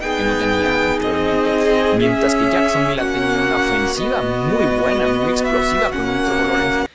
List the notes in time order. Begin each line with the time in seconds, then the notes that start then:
0.00 B3 D#4 G#4 G5
1.01 C4 D#5
1.99 C#4 E5
2.96 A#3 F#4 F#5
3.95 B3 D#5
5.44 E5
5.91 A#3 C#4 F#5